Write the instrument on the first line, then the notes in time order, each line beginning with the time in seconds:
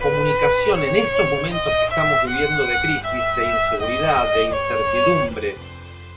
violin
0.00 B4
0.74 C#5
1.51 D#5
1.90 E5
2.26 F#5
3.03 E5
3.79 D#5
4.52 C#5